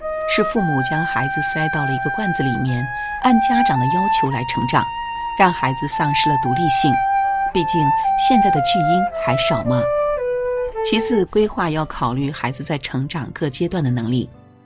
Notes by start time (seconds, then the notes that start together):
0.00 D#5
0.55 G5
2.66 G#5
3.21 G5
3.74 A5
4.29 A#5
5.91 A5
6.44 G5
7.53 A5
8.03 G5
8.55 F5
9.10 E5
9.64 D5
10.17 B4
10.73 A4